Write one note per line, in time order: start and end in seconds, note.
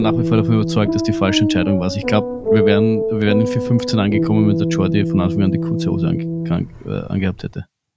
0.00 0.81 E3
0.83 1.23 E4
1.23 1.63 D#4
1.63 2.02 C#4
2.02 2.43 B3
2.44 3.25 A3
3.26 4.07 B3
4.10 6.53 E3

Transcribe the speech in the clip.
nach wie vor davon überzeugt, dass die falsche Entscheidung war. Also ich glaube, wir wären, wir wären in 4.15 angekommen, wenn der Jordi von Anfang an die kurze Hose ange, äh, angehabt hätte.